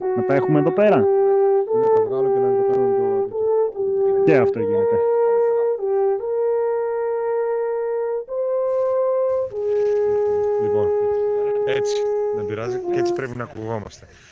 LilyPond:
\new Staff \with { instrumentName = "horn" } { \time 4/4 \tempo 4 = 145 fis'2 g'2 | a'4 g'2. | a'4 g'2 ais'4~ | ais'2 g'4 ais'4~ |
ais'1 | c''2. gis'4~ | gis'1~ | gis'2~ gis'8 fis'8 f'4 | }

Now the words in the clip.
Να τα έχουμε εδώ πέρα. Ή να τα βγάλω και να το κάνουμε με το τέτοιο. Και αυτό γίνεται. Λοιπόν, έτσι. Δεν πειράζει. Και έτσι πρέπει να ακουγόμαστε.